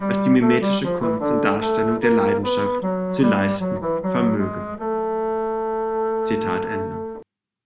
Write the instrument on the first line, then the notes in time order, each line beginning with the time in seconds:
bassoon
0.00 G3
0.40 A3
0.60 G3
0.83 F3
1.00 E3
1.19 D3
1.60 A3
2.01 A#3
2.42 B3
2.81 F#3
3.21 G3
3.59 F#3
3.80 E3
4.02 F#3
4.37 G#3
4.79 A3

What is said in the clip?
was die mimetische Kunst in Darstellung der Leidenschaft zu leisten vermöge. Zitat Ende.